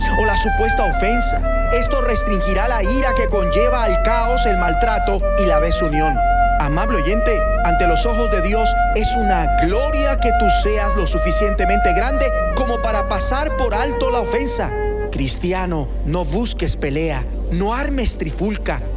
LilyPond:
\new Staff \with { instrumentName = "flute" } { \time 4/4 \tempo 4 = 127 a''4 g''4 f''4 e''4 | d''2 c''4 d''4 | e''4 f''2 d''4 | dis''8 g''8 f''4 cis''4 dis''4 |
f''4 dis''4 f''4 fis''4 | f''8 dis''4 f''4 cis''4 dis''8~ | dis''8 f''4 dis''4 cis''4.~ | cis''8 c''8 ais'2 gis'4 | }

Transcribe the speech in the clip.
o la supuesta ofensa. Esto restringirá la ira que conlleva al caos, el maltrato y la desunión. Amable oyente, ante los ojos de Dios es una gloria que tú seas lo suficientemente grande como para pasar por alto la ofensa. Cristiano, no busques pelea, no armes trifulca,